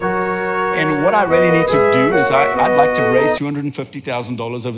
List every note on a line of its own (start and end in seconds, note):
0.00 1.27 F#3
0.00 1.67 F#4
0.00 1.26 A#4
0.00 1.26 C#5
1.28 1.48 B3
1.28 2.10 B4
1.28 1.71 D#5
1.48 1.69 A#3
1.67 2.10 G#3
1.67 2.09 G#4
1.67 2.12 E5
2.10 2.52 A#3
2.10 3.16 F#4
2.10 2.53 C#5
2.10 2.33 F#5
2.35 2.56 E5
2.53 3.37 B3
2.53 2.96 B4
2.53 3.38 D#5
2.97 3.38 A4
3.17 3.38 D#4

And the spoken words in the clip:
And what I really need to do is I, would like to raise $250,000 over